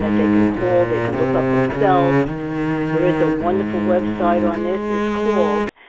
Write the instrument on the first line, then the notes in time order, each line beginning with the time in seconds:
cello
0.00 G#2
0.56 A#2
1.13 C3
1.73 C#3
2.26 D#3
3.40 G#2
4.54 G#3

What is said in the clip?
that they can call, they can look up themselves. There is a wonderful website on this. It's called